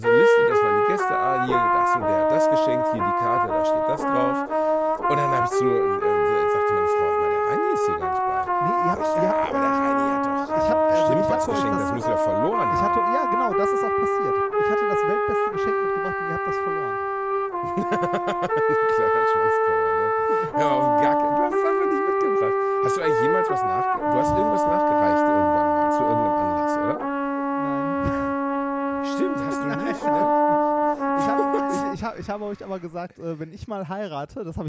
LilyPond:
\new Staff \with { instrumentName = "trombone" } { \time 4/4 \tempo 4 = 60 ais'8 gis'8 fis'8 f'8 dis'4 f'8 dis'8 | cis'8 dis'8 f'8 g'8 gis'2 | fis'8 f'8 dis'8 cis'4 dis'4 cis'8 | dis'8 f'4 g'4 gis'4 g'8~ |
g'4. f'4 a'4.~ | a'8 d'4 g'4. a'8 fis'8 | d'2. cis'4~ | cis'2 d'4 cis'4 | }